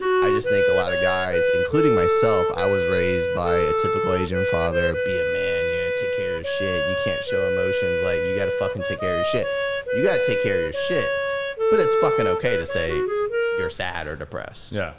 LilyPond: \new Staff \with { instrumentName = "clarinet" } { \time 4/4 \tempo 4 = 140 fis'4 b'4 cis''4 b'4 | a'2 b'2 | a'2 b'4 c''8 b'8~ | b'2. cis''4~ |
cis''4 b'2.~ | b'8 cis''8 dis''4 cis''4 b'4~ | b'4 cis''2 a'4~ | a'4 b'8 cis''8 fis'8 gis'8 ais'4 | }